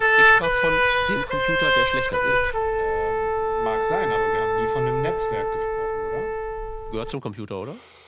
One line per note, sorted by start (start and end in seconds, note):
0.00 0.41 A4
0.42 1.26 B4
1.29 2.12 C5
2.12 2.53 B4
2.53 7.13 A4